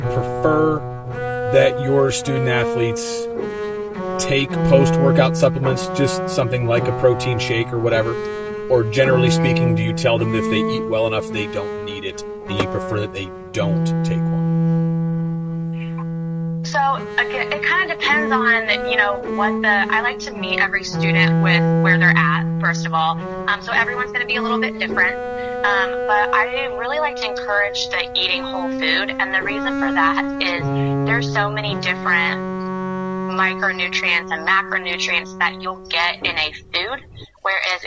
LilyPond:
\new Staff \with { instrumentName = "double bass" } { \time 4/4 \tempo 4 = 53 b,4 b4 ais4 gis8 fis8 | e4 fis4 b,4 gis4 | e4 a4 gis4 fis4 | e2. gis4 |
a8 b8 a8 gis8 fis8 e4.~ | e8 fis8 gis8 a8 b2~ | b4 c'4 cis'4 cis4 | fis1 | }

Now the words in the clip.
prefer that your student athletes take post workout supplements, just something like a protein shake or whatever? Or generally speaking, do you tell them that if they eat well enough, they don't need it, and you prefer that they don't take one? So again, it kind of depends on you know what the. I like to meet every student with where they're at first of all. Um, so everyone's going to be a little bit different, um, but I really like to encourage the eating whole food, and the reason for that is there's so many different micronutrients and macronutrients that you'll get in a food. Whereas